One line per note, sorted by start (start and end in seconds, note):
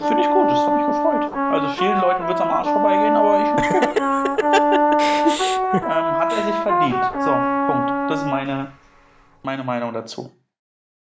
0.00 1.31 D4
1.34 1.77 C#4
1.77 2.20 F#4
2.20 2.63 E4
2.63 3.95 D4
3.95 4.39 C#4
4.40 5.38 D4
5.38 5.81 F#4
5.81 6.68 E4
6.68 6.90 F4
6.90 7.12 F#4
7.13 8.44 C#4